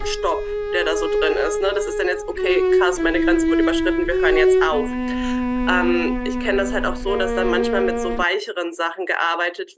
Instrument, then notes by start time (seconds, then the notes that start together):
viola
0.00 G#4
2.36 F#4
2.97 E4
4.09 F#4
4.71 B3
7.06 A#3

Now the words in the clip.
Stopp, der da so drin ist. Ne? Das ist dann jetzt, okay, krass, meine Grenze wird überschritten, wir hören jetzt auf. Ähm, ich kenne das halt auch so, dass dann manchmal mit so weicheren Sachen gearbeitet